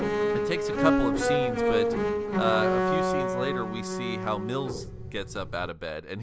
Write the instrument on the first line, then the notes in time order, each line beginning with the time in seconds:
double bass
0.00 G#3
0.75 C#4
1.19 B3
1.54 A#3
1.94 G#3
2.33 F#3